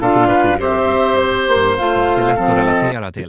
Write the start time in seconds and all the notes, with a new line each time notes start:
0.00 D4 F4 A4 F5
0.27 B4
0.58 C4 G4 C5 E5
1.16 C5
1.47 A#3
1.76 A3 F4 F5
2.35 F3 C4 A4
2.64 D#5